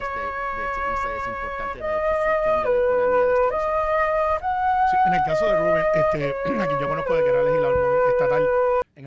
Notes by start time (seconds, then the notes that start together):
0.00 C#5
1.79 D#5
2.64 B4
3.50 D#5
4.40 F#5
5.28 D#5
6.19 C#5
7.06 B4